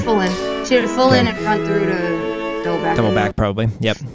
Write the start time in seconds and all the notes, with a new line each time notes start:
0.00 B3 D4 F#4 D5
0.37 A3 C#4
0.67 G#3 B3 E4 E5
1.02 F#3 F#4
1.35 E3 E4 G#4
1.98 A3 A4 C#5
2.64 G#3 F#4 D5
3.02 F#3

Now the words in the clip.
full in. She did full Okay. in and front through to double back. double back probably yep